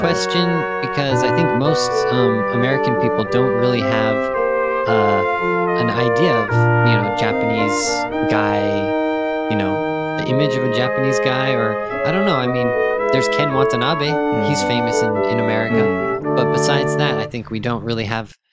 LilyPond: <<
  \new Staff \with { instrumentName = "trumpet" } { \time 4/4 \tempo 4 = 111 cis''2 b'4 d''4~ | d''2. e''4 | c''4 f''4. dis''8 d''4 | ais'4 f''2 g''4~ |
g''2. dis''4~ | dis''2 e''4 dis''4 | e''4 cis''4 fis''2 | e''2 d''2 | }
  \new Staff \with { instrumentName = "horn" } { \time 4/4 ais'2 fis'4 b'4~ | b'4 a'4 b'4 c''4~ | c''2 a'4 ais'4 | f'4 ais'2.~ |
ais'2. c''4~ | c''2 cis''4 b'4~ | b'4 a'2 b'4~ | b'4 a'8 g'8 fis'2 | }
  \new Staff \with { instrumentName = "trombone" } { \time 4/4 fis'2 d'4 fis'4 | g'4 d'4 g'2~ | g'4 f'2. | d'4. dis'8 f'8 d'8 dis'4~ |
dis'1 | gis'2. fis'4 | e'2 d'2~ | d'4 cis'4 a2 | }
  \new Staff \with { instrumentName = "tuba" } { \time 4/4 fis2 b,4 b8 a8 | g4. fis8 g4 c'4 | ais4 a4 f4 ais4 | ais,4 ais8 c'8 d'8 ais8 dis'4~ |
dis'2 dis4 gis4~ | gis2 cis'4 b8 a8 | gis4 a4 d'8 cis'8 b8 a8 | g4 a4 d2 | }
>>